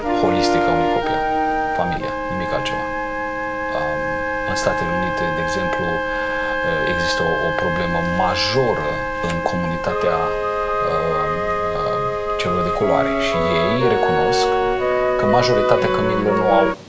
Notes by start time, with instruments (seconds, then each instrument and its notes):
0.00 bassoon D4, oboe A#4, flute F5
0.06 clarinet F4
1.00 clarinet D#4, bassoon D#4, flute G5
1.99 bassoon G#3, oboe C5, flute G#5
9.84 clarinet G#4, flute D#5
12.79 bassoon C#4, oboe C#5, flute E5
13.31 bassoon B3
13.78 bassoon A#3, clarinet F#4, flute F#5
14.78 bassoon B3, flute D#5
15.28 oboe B4
15.77 bassoon F#3, flute C#5
16.25 oboe A#4
16.48 clarinet E4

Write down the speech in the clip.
holistică a unui copil. Familia, nimic altceva. Um, în Statele Unite, de exemplu, uh, există o, o problemă majoră în comunitatea uh, uh, celor de culoare și ei recunosc că majoritatea căminilor nu au